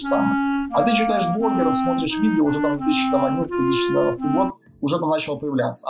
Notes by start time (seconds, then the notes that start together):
0.00 C#4
0.68 A#3
1.38 C4
2.07 D#4
2.42 D4
2.76 C4
3.48 F4
4.17 C4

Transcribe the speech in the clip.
самое. А ты читаешь блогеров, смотришь видео, уже там 2011-2012 год, уже там начало появляться.